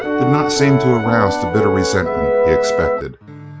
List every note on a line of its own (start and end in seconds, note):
0.00 0.53 D4
0.00 0.54 F#4
0.00 1.02 A4
0.00 2.00 F#5
0.54 1.03 C#4
0.54 1.03 E4
1.03 1.52 B3
1.03 1.52 D4
1.03 3.01 B4
1.52 2.02 A3
1.52 2.01 C#4
2.01 3.01 G#3
2.01 3.01 B3
2.01 3.01 E5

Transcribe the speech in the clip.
did not seem to arouse the bitter resentment he expected.